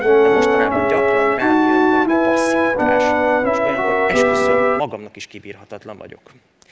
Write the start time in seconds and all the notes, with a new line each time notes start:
0.00 A3 C#4 A4 F#5
0.35 B3
0.70 C#4 G#4 E5
1.38 D#4 F#4 A5
2.04 E4 B4 G#5
2.76 B3 D4 F#5
3.43 C#4 E4 E5
3.77 F#4 A#4
4.12 B3 G4 B4